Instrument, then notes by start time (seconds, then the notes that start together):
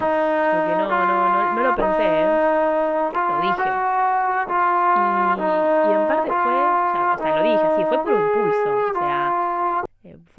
trombone
0.00 D#4
0.89 F4
1.81 D#4
3.13 F4
3.58 F#4
4.48 F4
5.38 D#4
6.28 F4
7.18 D#4
8.06 G#4
8.94 F4